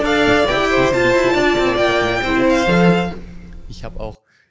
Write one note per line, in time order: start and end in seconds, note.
0.00 0.44 D4
0.00 0.47 A4
0.00 0.69 D5
0.00 0.47 F5
0.47 0.93 E4
0.47 0.92 G4
0.47 0.91 G5
0.70 1.33 C5
0.92 2.24 F4
0.92 1.15 F4
0.92 1.76 A5
1.15 1.34 E4
1.33 1.56 D4
1.33 2.20 D5
1.58 1.76 C4
1.76 2.20 A#3
1.76 2.42 G5
2.21 2.65 C4
2.21 2.67 E4
2.21 3.10 C5
2.49 3.15 F5
2.66 3.10 F3
2.66 3.10 A4